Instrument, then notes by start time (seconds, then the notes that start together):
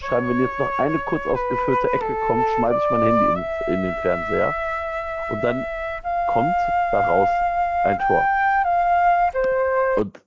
flute
0.01 C#5
1.35 B4
2.00 A4
2.68 D5
3.35 E5
6.03 F5
7.98 G5
8.64 F5
9.33 C5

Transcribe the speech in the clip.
schreiben, wenn jetzt noch eine kurz ausgeführte Ecke kommt, schmeiße ich mein Handy ins, in den Fernseher. Und dann kommt daraus ein Tor. Und